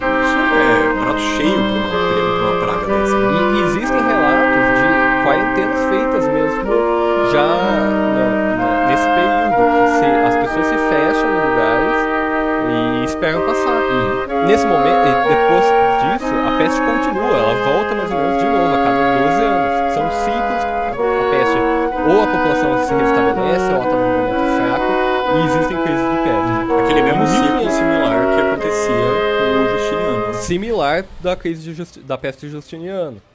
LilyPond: <<
  \new Staff \with { instrumentName = "flute" } { \time 4/4 \tempo 4 = 63 c''2 d''2 | c''2. d''4 | dis''4 f''2 dis''4~ | dis''2. f''4 |
g''4 gis''2 f''4~ | f''2 fis''2~ | fis''2. gis''4 | fis''4 e''4 dis''2 | }
  \new Staff \with { instrumentName = "oboe" } { \time 4/4 g'4 c''2 b'4 | g'2~ g'8 a'8 ais'4~ | ais'4 c''4 ais'8 gis'8 g'4~ | g'2 c''4 cis''4~ |
cis''4 dis''8 cis''8 c''4 cis''4~ | cis''4 b'4 cis''4 b'4 | cis''8 ais'8 b'2. | cis''8 dis''8 gis'8 ais'8 c''2 | }
  \new Staff \with { instrumentName = "clarinet" } { \time 4/4 dis'2 gis'4 g'8 f'8 | dis'2. f'4 | dis'2 d'4 dis'4~ | dis'2 g'4 gis'4 |
ais'4 dis'4 gis'2~ | gis'2 fis'8 e'8 dis'4 | cis'8 fis'8 dis'8 e'8 fis'8 dis'8 e'4~ | e'8 dis'8 e'8 fis'8 gis'2 | }
  \new Staff \with { instrumentName = "bassoon" } { \time 4/4 c'8 ais8 gis8 g8 f4 g4 | c2 c'4 ais8 gis8 | g4 gis4 ais4 dis4~ | dis2 dis'4 cis'8 c'8 |
ais4 c'4 gis4 cis'4~ | cis'4 gis4 ais4 b4 | ais8 fis8 b8 cis'8 dis'8 b8 e'4 | ais8 c'8 cis'4 gis2 | }
>>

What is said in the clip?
isso é prato cheio pra uma, pra uma praga dessa, né? E existem relatos de quarentenas feitas mesmo já no- né, nesse período, que se, as pessoas se fecham em lugares e esperam passar. Uhum. Nesse momento, e depois disso, a peste continua, ela volta mais ou menos de novo a cada 12 anos. São ciclos que a, a peste, ou a população se restabelece, ou ela está num momento fraco, e existem crises de peste. Uhum. Aquele mesmo Em ciclo 1500 similar que acontecia com o Justiniano. né? Similar da crise de Justi- da peste de Justiniano.